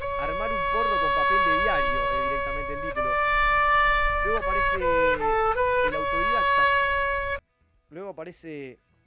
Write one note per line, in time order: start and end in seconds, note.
0.00 2.95 C#5
2.95 4.40 D5
4.40 4.77 C#5
4.80 5.17 B4
5.19 5.55 A4
5.55 5.91 B4
5.91 7.39 C#5